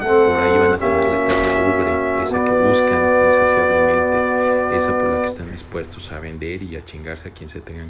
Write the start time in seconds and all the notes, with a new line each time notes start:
0.00 A3 C4 A4 F#5
0.78 A#3 C#4 G4 E5
1.18 F#4
2.29 B3 D5